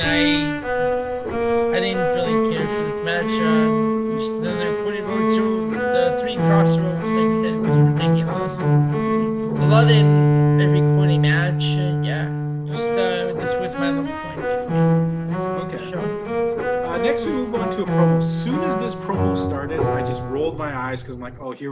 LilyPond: \new Staff \with { instrumentName = "double bass" } { \time 4/4 \tempo 4 = 94 d'4 b4 ais4 b8 a8 | gis4 a2 gis4 | a4 b4 e4 a4 | d8 e8 fis8 d8 a4 d4~ |
d1 | ais4 b8 cis'8 dis'8 b8 e4 | fis4 gis8 ais8 b8 ais8 gis8 fis8 | e4 fis4 fis,4 b,4 | }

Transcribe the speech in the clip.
I I didn't really care for this match. Um, Mhm. Just another Cody Rhodes show. The three Cross Rhodes, like you said, was ridiculous. Mhm. Blood in every Cody match. Uh, yeah, just uh, this was my low point for me. Okay. Show. Uh, next, we move on to a promo. Soon as this promo started, I just rolled my eyes because I'm like, oh, here